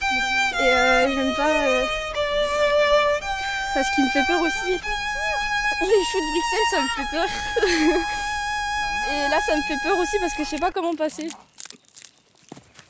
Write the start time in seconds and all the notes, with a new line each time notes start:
0.00 G5
0.52 F5
1.06 D#5
2.15 D5
3.21 G5
4.82 G#5
5.88 A#5
6.96 G#5